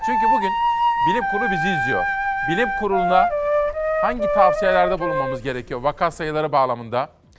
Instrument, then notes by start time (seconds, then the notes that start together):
flute
0.00 A5
0.40 A#5
1.20 G5
2.91 F5
3.30 D5
3.73 D#5
4.18 D5
4.54 D#5
4.99 C5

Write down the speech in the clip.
Çünkü bugün bilim kurulu bizi izliyor. Bilim kuruluna hangi tavsiyelerde bulunmamız gerekiyor vaka sayıları bağlamında?